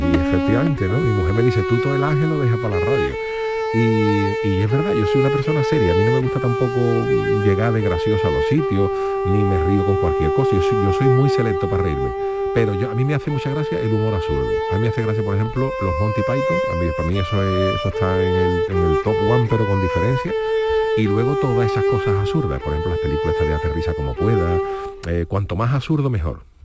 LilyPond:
\new Staff \with { instrumentName = "violin" } { \time 4/4 \tempo 4 = 77 cis'4 fis'2~ fis'8 gis'8 | a'2 gis'4 a'4 | g'2 a'4 g'4~ | g'1~ |
g'4 a'2. | c''2 d''4 a'4 | g'8 a'8 b'4 a'4 g'4~ | g'4 a'2 g'4 | }